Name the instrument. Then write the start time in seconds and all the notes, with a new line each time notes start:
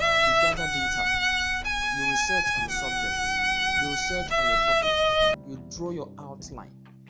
violin
0.00 E5
0.56 F#5
1.64 G#5
2.68 F#5
4.30 E5
4.82 D#5